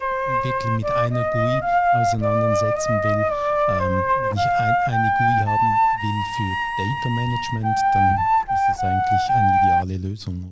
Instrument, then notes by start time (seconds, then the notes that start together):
flute
0.00 C5
0.82 D5
1.10 D#5
1.61 F5
2.20 D5
2.75 D#5
3.30 D5
3.79 C5
4.35 F5
4.90 G5
5.45 A5
5.96 A#5
7.62 G5
8.16 A5
8.47 G5
8.76 F#5
9.27 G5